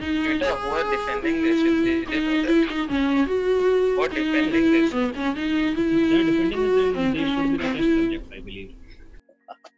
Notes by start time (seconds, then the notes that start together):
0.00 D#4
0.44 G#4
1.23 E4
2.08 D#4
2.46 E4
2.69 D#4
2.88 C#4
3.26 F#4
4.11 D#4
4.51 E4
4.91 B3
5.15 C#4
5.35 D#4
5.75 E4
6.53 F#4
6.94 C4
7.16 C#4
7.60 C4
7.77 E4